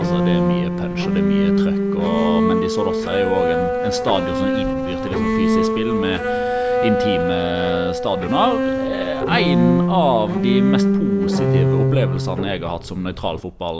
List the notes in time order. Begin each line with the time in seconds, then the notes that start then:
0.00 F3
1.01 G3
2.04 A3
3.05 B3
4.09 C4
5.14 A3
6.16 B3
8.24 C4
9.29 F3
10.32 G3
11.35 C3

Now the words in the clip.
altså Det er mye punch og det er mye trøkk. Og, men de Sorossa er jo òg en, en, stadion som innbyr til liksom fysisk spill med intime stadioner. Eh, en av de mest positive opplevelsene jeg har hatt som nøytral